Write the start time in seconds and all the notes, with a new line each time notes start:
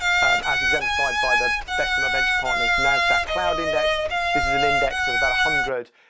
0.00 F5
0.42 F#5
0.80 G#5
1.67 F#5
2.44 F5
3.27 D#5
4.09 F5
4.89 F#5